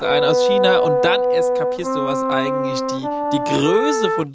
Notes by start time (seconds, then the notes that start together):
0.00 B3
1.80 C4
3.01 D4
3.62 A4